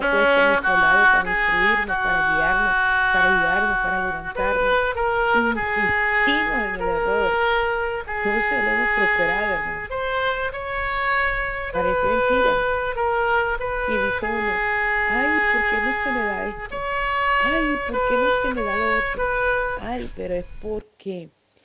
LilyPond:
\new Staff \with { instrumentName = "oboe" } { \time 4/4 \tempo 4 = 97 cis'4 fis'4 gis'4 fis'4~ | fis'2. b'4 | ais'4 gis'2 ais'4~ | ais'4 gis'2. |
c''4 cis''2 b'4~ | b'4 ais'4 b'4 gis'4~ | gis'2. cis''4~ | cis''4 b'4 cis''4 b'4 | }